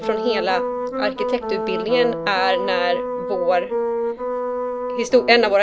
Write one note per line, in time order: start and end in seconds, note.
0.00 0.45 A3
0.45 0.90 B3
0.90 1.13 C4
1.15 1.38 B3
1.40 1.86 A3
1.86 2.32 E3
2.32 3.68 B3
3.68 4.14 A#3
4.16 5.08 B3
5.08 5.54 B2